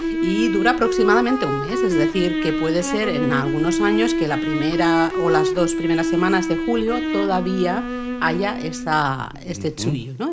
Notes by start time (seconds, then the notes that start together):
0.00 E4
0.82 F#4
1.26 G#4
1.69 F#4
1.91 E4
2.12 D#4
2.81 C#4
3.00 B3
3.44 E4
4.27 D#4
4.73 E4
5.10 F#4
5.57 E4
6.87 D#4
7.29 B3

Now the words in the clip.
y dura aproximadamente un mes, es decir, que puede ser en algunos años que la primera o las dos primeras semanas de julio todavía haya esa, este tsuyu, ¿no?